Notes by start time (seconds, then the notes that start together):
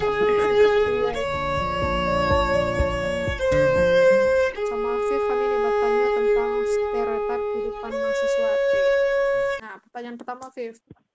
0.00 G#4
1.13 C#5
3.39 C5
4.55 G#4
7.90 C#5